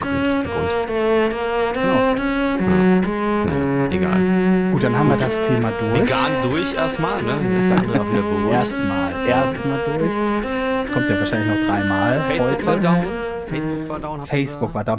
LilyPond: \new Staff \with { instrumentName = "cello" } { \time 4/4 \tempo 4 = 138 cis'4 ais4 a4 ais4 | c'4 cis'4 fis4 gis4 | cis4 fis2 gis4 | a4 ais4 c'4 cis'8 c'8 |
ais8 gis8 fis4 gis2 | cis'4 c'4 ais4 gis4 | c'4 d'4 dis'4 d'4 | c'8 ais8 gis8 f8 ais4 dis4 | }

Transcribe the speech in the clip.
können. Das ist der Grund. Kann auch sein. Ja. Naja, egal. Gut, dann haben wir Gut. das Thema durch. Vegan durch erstmal, ne? Ist der andere auch wieder beruhigt. Erstmal, erstmal durch. Es kommt ja wahrscheinlich noch dreimal Facebook heute. war down. Facebook war down. Facebook wir. war da.